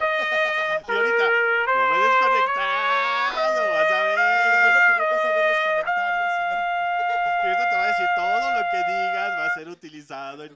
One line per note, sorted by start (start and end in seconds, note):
0.00 0.81 D#5
0.87 1.67 A#4
1.67 2.47 C5
2.47 3.30 C#5
3.35 4.16 D#5
4.16 4.98 F5
4.98 5.82 D#5
5.85 9.59 F5